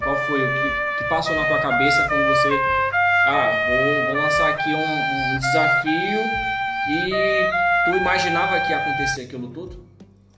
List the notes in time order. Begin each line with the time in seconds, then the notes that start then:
0.00 D5
1.24 D#5
1.69 F5
2.08 D5
2.50 C5
2.92 F5
3.32 D#5
4.13 D5
4.57 G5
5.41 F5
5.85 G5
7.11 D#5
7.51 F5
7.92 G5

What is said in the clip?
Qual foi o que, que passou na tua cabeça quando você, ah, vou, vou lançar aqui um, um desafio e tu imaginava que ia acontecer aquilo tudo?